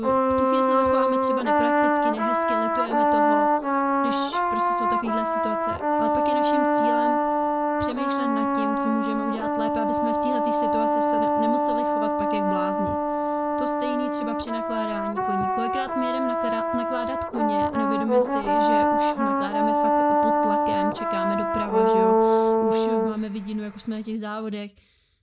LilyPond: \new Staff \with { instrumentName = "trombone" } { \time 4/4 \tempo 4 = 83 c'2 d'4 e'4 | d'4 cis'4 f'4 e'4 | d'2. cis'4~ | cis'4 d'2.~ |
d'1 | e'4 fis'4 e'2 | d'8 cis'8 b16 cis'16 d'4 cis'8 d'4~ | d'4 e'4 a2 | }